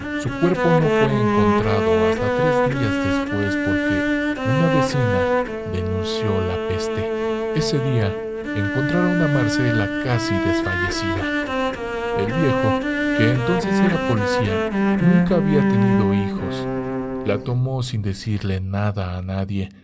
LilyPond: \new Staff \with { instrumentName = "cello" } { \time 4/4 \tempo 4 = 110 d'8 cis'8 b8 a8 gis4 a4 | b4 cis'4 d'2 | c'4 b4 a2~ | a2.~ a8 d'8~ |
d'2~ d'8 e'4 f'8 | e'8 d'8 c'8 ais4 c'4 d'8~ | d'8 ais8 g8 c'8 b8 a8 g8 f8 | g2 c2 | }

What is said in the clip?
Su cuerpo no fue encontrado hasta tres días después porque una vecina denunció la peste. Ese día encontraron a Marcela casi desfallecida. El viejo, que entonces era policía, nunca había tenido hijos. La tomó sin decirle nada a nadie